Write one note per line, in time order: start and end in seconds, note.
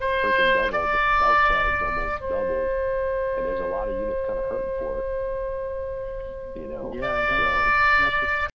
0.00 0.72 C5
0.72 2.20 D5
2.20 7.01 C5
7.01 8.49 D5